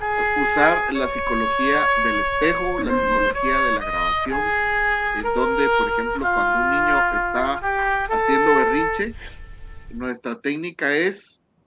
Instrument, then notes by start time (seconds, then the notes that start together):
oboe
0.00 G#4
0.94 C#5
2.88 C5
3.34 C#5
3.80 D#5
4.30 G#4
5.23 A#4
6.22 F4
7.61 G4
8.08 A4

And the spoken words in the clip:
usar la psicología del espejo, la psicología de la grabación, en donde, por ejemplo, cuando un niño está haciendo berrinche, nuestra técnica es